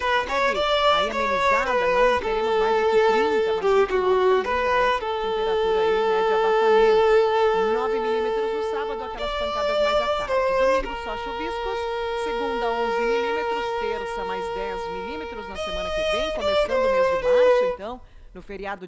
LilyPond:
\new Staff \with { instrumentName = "violin" } { \time 4/4 \tempo 4 = 108 b'8 cis''8 d''4 cis''4 b'4 | a'2~ a'8 g'8 fis'4 | b'4 a'2.~ | a'1~ |
a'8 d''2 c''4 ais'8~ | ais'1~ | ais'1 | dis''4. d''8 c''4 b'4 | }